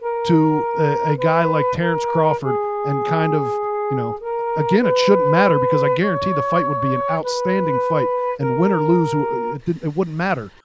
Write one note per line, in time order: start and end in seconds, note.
0.00 1.17 A#4
1.17 1.77 B4
1.80 2.39 A#4
2.39 4.19 G#4
4.20 4.79 A#4
4.79 5.99 B4
5.99 7.19 C#5
7.22 8.38 B4
8.38 9.58 A#4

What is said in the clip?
to a, a guy like Terrence Crawford and kind of, you know, again, it shouldn't matter because I guarantee the fight would be an outstanding fight, and win or lose, it didn't, it wouldn't matter.